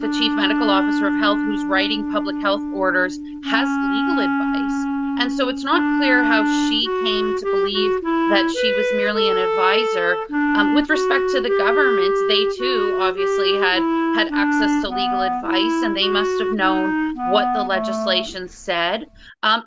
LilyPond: \new Staff \with { instrumentName = "clarinet" } { \time 4/4 \tempo 4 = 105 d'1~ | d'2 cis'2~ | cis'2 d'2 | fis'4 g'8 fis'8 e'4 b'4 |
a'2 d'4 fis'4 | g'2 fis'4 g'4 | e'4 d'4 b4 e'4 | fis'4 dis'4 b4 a4 | }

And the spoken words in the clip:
the chief medical officer of health who's writing public health orders has legal advice. And so it's not clear how she came to believe that she was merely an advisor. Um, with respect to the government they too obviously had had access to legal advice and they must have known what the legislation said. Um,